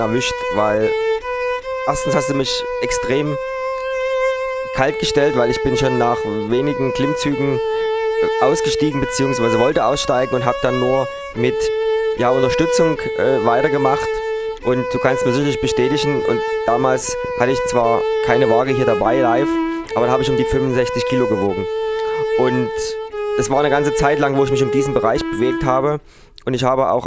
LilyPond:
\new Staff \with { instrumentName = "violin" } { \time 4/4 \tempo 4 = 74 b'4 a'8 b'8 c''4 b'4 | c''2 a'2 | b'4 a'2 b'4 | cis''2 a'4 b'4 |
a'2 b'4 a'4~ | a'4 b'4 a'4 gis'8 e'8~ | e'8 a'4 b'4 a'4.~ | a'8 gis'8 a'4 gis'4 e'4 | }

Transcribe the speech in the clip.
erwischt, weil erstens hast du mich extrem kalt gestellt, weil ich bin schon nach wenigen Klimmzügen äh, ausgestiegen bzw. wollte aussteigen und habe dann nur mit ja, Unterstützung äh, weitergemacht. Und du kannst mir sicherlich bestätigen, und damals hatte ich zwar keine Waage hier dabei live, aber da habe ich um die 65 Kilo gewogen. Und das war eine ganze Zeit lang, wo ich mich in diesem Bereich bewegt habe. Und ich habe auch